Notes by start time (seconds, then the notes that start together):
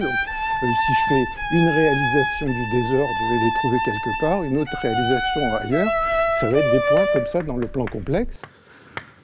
0.00 G5
0.26 A5
1.36 G#5
2.46 A5
4.66 F#5
5.71 E5
6.54 D5